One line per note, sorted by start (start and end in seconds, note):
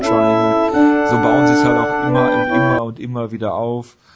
0.00 0.70 C#4
0.00 0.71 E4
0.00 2.11 A4
0.00 0.70 E5
0.72 2.46 D4
0.72 2.07 D4
0.72 2.11 F#5
2.07 2.76 B3
2.07 2.46 B4
2.13 2.79 G5
2.47 2.79 E4
2.47 2.79 C#5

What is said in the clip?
Triangle. So bauen sie es halt auch immer und immer und immer wieder auf.